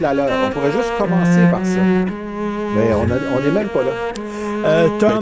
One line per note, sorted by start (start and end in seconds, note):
0.03 0.28 C#4
0.28 0.51 C4
0.51 1.03 A#3
1.06 1.55 F3
1.55 2.07 F#3
2.09 3.08 G#3
3.08 3.59 C#4
3.63 4.14 A#3
4.14 5.17 G#3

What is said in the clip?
la leur. On pourrait juste commencer par ça. Mais on n'est même pas là. Euh, Tom,